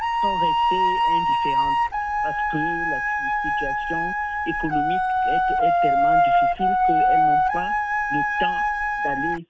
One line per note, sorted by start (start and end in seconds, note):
0.00 1.87 A#5
1.91 4.70 G#5
4.70 5.60 F#5
5.60 6.53 F5
6.57 7.48 F#5
7.48 9.35 G#5